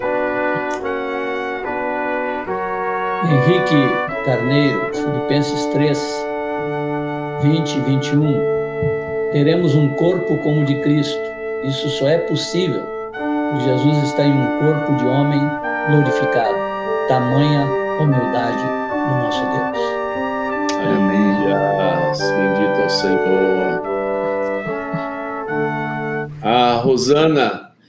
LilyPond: <<
  \new Staff \with { instrumentName = "trumpet" } { \time 4/4 \tempo 4 = 73 b'4 fis''4 b'4 cis''4 | d''4 e''4 fis''2~ | fis''2 e''2~ | e''1 |
fis''2. g''4 | ais''2 a''2 | ais''4 a''2 g''4 | fis''4 e''2 fis''4 | }
  \new Staff \with { instrumentName = "horn" } { \time 4/4 fis'2. ais'4 | b'4 a'2.~ | a'1~ | a'1~ |
a'2. ais'8 c''8 | d''2 dis''4 d''4~ | d''2~ d''8 c''8 b'4 | fis'4 b'4 a'2 | }
  \new Staff \with { instrumentName = "trombone" } { \time 4/4 d'4 cis'4 d'4 fis'4~ | fis'4 e'4 d'2~ | d'2 cis'2~ | cis'1 |
d'1 | g'2. fis'4 | g'2 fis'4 d'4~ | d'2 cis'4 a4 | }
  \new Staff \with { instrumentName = "tuba" } { \time 4/4 b4 ais4 b4 fis4 | b4 cis'4 d'2 | d2 a2~ | a1 |
d'2. ais8 a8 | g8 a8 ais8 g8 c'4 d'8 c'8 | ais8 c'8 d'4 d4 g4 | a4 g4 a4 d4 | }
>>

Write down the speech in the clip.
Henrique Carneiro, Filipenses 3, 20 e 21. teremos um corpo como o de Cristo. Isso só é possível porque Jesus está em um corpo de homem glorificado. Tamanha humildade no nosso Deus. Amém. Bendito é o Senhor. A Rosana,